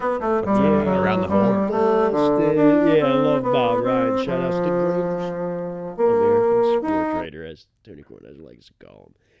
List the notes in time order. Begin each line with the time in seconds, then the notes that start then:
0.00 B3
0.20 A3
0.45 G3
0.84 F#3
1.28 G3
1.71 A3
2.11 D3
2.55 D4
3.00 C4
3.42 B3
3.83 C4
4.26 F3
5.97 A#3
6.81 D#4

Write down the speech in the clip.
What's that? Uh, around the horn. Boston. Yeah, I love Bob Ryan. Shout outs to the greatest American sports writer, as Tony Cornez likes to call him.